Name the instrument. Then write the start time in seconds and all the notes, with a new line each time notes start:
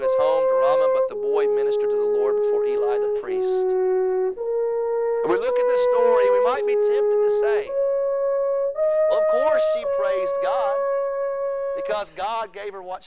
horn
0.00 C5
1.10 G#4
3.24 F#4
4.36 A#4
5.45 B4
6.54 G#4
7.66 C#5
8.75 D#5
9.82 C#5